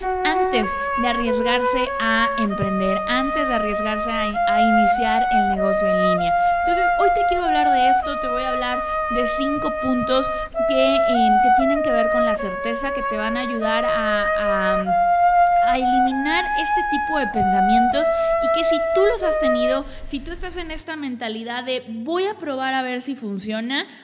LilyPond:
\new Staff \with { instrumentName = "flute" } { \time 4/4 \tempo 4 = 97 fis'4 cis''4 b'4 cis''4 | dis''2. f''4 | fis''4 dis''4 f''2 | fis''4 dis''2.~ |
dis''4 e''4 fis''8. e''16 dis''4 | cis''2 dis''2 | f''4. fis''8 gis''2 | fis''4 e''2 dis''4 | }